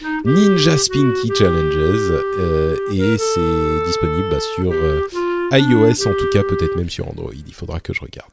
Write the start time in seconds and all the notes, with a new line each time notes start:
0.00 D#4
0.23 G4
0.86 F#4
1.26 G4
2.97 A#4
3.17 A4
4.67 G4
5.12 F4
5.53 D4
5.97 G4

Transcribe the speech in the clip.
Ninja Spinky Challenges euh, et c'est disponible bah, sur euh, iOS en tout cas, peut-être même sur Android. Il faudra que je regarde.